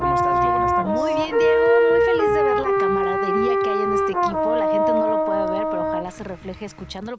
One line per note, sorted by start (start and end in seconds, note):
0.00 0.85 F4
0.85 1.28 D#4
1.31 2.18 A#4
2.18 2.62 G#4
2.64 4.13 G4
4.13 4.32 F4
4.32 6.06 D#4